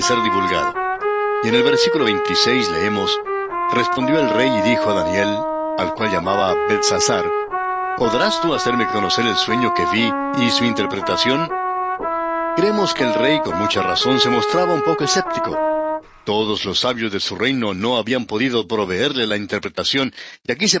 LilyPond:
\new Staff \with { instrumentName = "trombone" } { \time 4/4 \tempo 4 = 120 f'4. fis'8 gis'4 ais'4 | gis'2~ gis'8 g'8 f'4 | dis'1 | e'8 fis'8 gis'2 fis'4 |
e'4 fis'2 f'4 | cis'2 e'4 fis'4 | e'2 dis'4 e'8 fis'8 | gis'2 fis'8 e'8 dis'4 | }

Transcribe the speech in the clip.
ser divulgado. Y en el versículo 26 leemos, Respondió el rey y dijo a Daniel, al cual llamaba Belsasar, ¿Podrás tú hacerme conocer el sueño que vi y su interpretación? Creemos que el rey con mucha razón se mostraba un poco escéptico. Todos los sabios de su reino no habían podido proveerle la interpretación, y aquí se